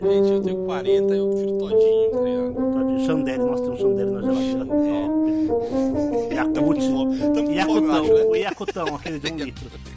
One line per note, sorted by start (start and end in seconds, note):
0.01 0.42 G3
0.42 0.84 F#3
0.84 1.69 G3
1.69 2.11 A3
2.11 2.53 B3
2.56 3.36 C4
3.36 3.78 B3
3.78 4.21 G3
4.22 4.64 C4
4.69 5.05 D4
5.05 5.47 D#4
5.48 5.69 A#3
5.71 5.92 C4
5.93 6.11 D4
6.11 6.32 A#3
6.32 6.53 D#4
6.56 6.76 D4
6.76 7.18 C4
7.20 7.60 D4
7.60 8.02 D#4
8.05 8.42 A3